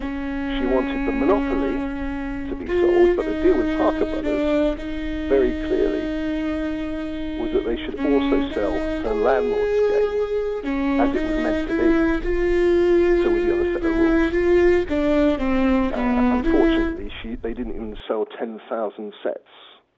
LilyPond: \new Staff \with { instrumentName = "viola" } { \time 4/4 \tempo 4 = 113 cis'1~ | cis'4 f'4 dis'2 | d'4 dis'2.~ | dis'2. cis'4 |
dis'4 gis'2. | cis'4 dis'4 e'4 f'4~ | f'2 e'4 f'4 | d'4 c'4 b4 e'4 | }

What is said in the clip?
She wanted the monopoly to be sold, but the deal with Parker Brothers very clearly was that they should also sell her landlord's game as it was meant to be. So with the other set of rules. Uh, unfortunately, she, they didn't even sell 10,000 sets